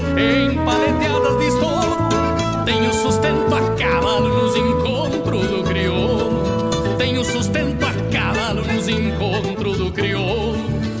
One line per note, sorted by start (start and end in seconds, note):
0.00 0.54 C#4
0.54 1.08 D#4
1.11 1.65 B3
1.65 2.68 E4
2.68 3.77 A3
3.79 4.88 B3
4.92 9.55 E3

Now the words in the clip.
em paleteadas de estouro. Tem o sustento a cavalo nos encontros do crioulo tenho sustento a cavalo nos encontros do crioulo.